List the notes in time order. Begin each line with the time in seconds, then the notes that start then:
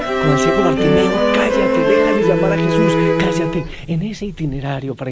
0.00 C4 E5
0.07 G4
0.76 F#3 A4 D5
1.10 G#3 B3 B4
1.48 A3 C4 C5
1.84 D4 A4
2.19 E3 E4 B4
2.55 G#4